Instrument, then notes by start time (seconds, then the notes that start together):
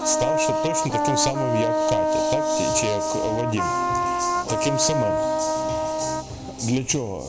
trombone
0.00 D#4
0.91 D4
1.34 D#4
3.56 F4
4.48 D#4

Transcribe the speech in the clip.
ставши точно таким самим, як Катя, так? Чи як Вадім. Таким самим. Для чого?